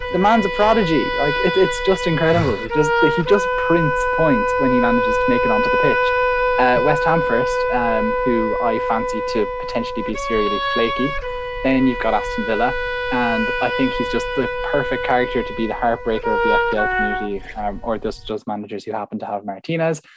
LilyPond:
\new Staff \with { instrumentName = "oboe" } { \time 4/4 \tempo 4 = 111 b'1~ | b'4 ais'4 b'2~ | b'1~ | b'1~ |
b'2~ b'8. cis''4~ cis''16~ | cis''8. b'2.~ b'16~ | b'1~ | b'2 ais'4 fis'4 | }